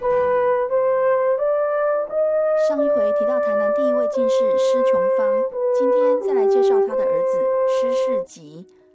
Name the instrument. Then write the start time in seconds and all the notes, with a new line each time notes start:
horn
0.01 B4
0.69 C5
1.38 D5
2.09 D#5
2.77 D5
4.13 C5
5.52 B4
6.20 G4
6.88 C5